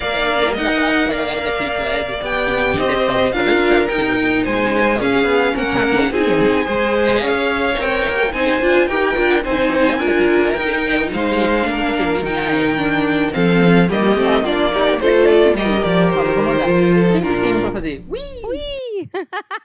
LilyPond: <<
  \new Staff \with { instrumentName = "violin" } { \time 4/4 \tempo 4 = 108 f''4 fis''4 f''2 | g''4 dis''4 f''4 g''4 | gis''4 f''4 fis''4 gis''4~ | gis''4 f''4 g''4 gis''4 |
g''4 gis''2 g''4 | f''2 g''2 | f''4 dis''4 d''4 c''8 d''8 | dis''8 d''8 c''2 ais'4 | }
  \new Staff \with { instrumentName = "violin" } { \time 4/4 d''4 dis''4 d''2~ | d''4 c''4 ais'2 | c''4 gis'4 ais'4 gis'4 | c''4 cis''2 c''4 |
ais'4 c''4 ais'2 | c''4 ais'2. | a'4 g'4 f'8 g'8 a'4 | ais'2~ ais'8 a'8 f'4 | }
  \new Staff \with { instrumentName = "viola" } { \time 4/4 ais'1 | g'2 f'4 dis'4~ | dis'4 cis'2 dis'4 | gis'2 ais'4 dis'8 f'8 |
g'8 f'8 dis'4 f'4 dis'4~ | dis'4 d'4 dis'4 d'4 | c'4 ais8 c'8 d'8 dis'8 f'4 | g'2 f'8. dis'16 d'4 | }
  \new Staff \with { instrumentName = "cello" } { \time 4/4 ais4 dis'4 ais2 | b4 c'4 d'4 dis'4 | gis4 cis'8 b8 ais4 c'4 | gis4 cis'4 c'8 ais8 c'8 d'8 |
dis'8 d'8 c'4 d'4 dis'4 | gis4 ais4 dis2 | f4 g8 a8 ais4 a4 | g8 f8 dis4 f4 ais,4 | }
>>